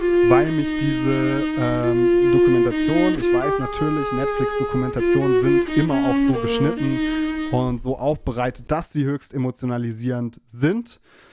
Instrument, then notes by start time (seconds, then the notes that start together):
viola
0.00 F4
0.46 D#4
1.83 F4
2.70 D#4
3.20 F4
3.41 G4
3.60 G#4
4.99 F4
5.21 F#4
5.43 F4
5.67 D#4
5.88 C#4
6.33 A#3
6.76 D#4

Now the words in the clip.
weil mich diese ähm, Dokumentation, ich weiß natürlich, Netflix-Dokumentationen sind immer auch so geschnitten und so aufbereitet, dass sie höchst emotionalisierend sind.